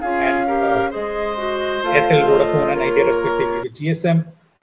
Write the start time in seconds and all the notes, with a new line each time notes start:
0.00 C#4 F4 G#4 F5
0.47 G4 A#4
0.90 G#3 G#4 C5 D#5
1.37 F#4
1.81 A3 F4 F5
2.27 D#5
2.73 A#3 A#4 C#5